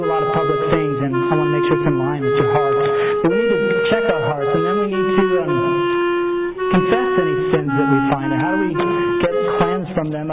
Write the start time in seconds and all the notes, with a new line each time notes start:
0.00 G#4
1.10 F4
2.18 G#4
3.26 A#4
4.37 G#4
4.89 F#4
5.44 F4
6.55 F#4
7.63 C#4
8.18 D#4
8.71 F4
9.27 G#4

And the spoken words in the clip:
a lot of public things, and I want to make sure it's in line with your heart. But we need to check our hearts, and then we need to. Um, confess any sins that we find. And how do we get cleansed from them?